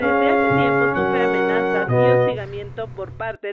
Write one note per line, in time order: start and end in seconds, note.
0.00 1.88 C#4
0.00 0.48 C#4
0.00 0.94 G#4
0.00 0.94 F5
0.50 0.95 C#3
0.94 1.87 F#3
0.94 1.88 A#4
0.94 1.88 F#5
1.87 2.34 B2
1.87 2.35 B3
1.87 2.35 F#4
1.87 2.35 D#5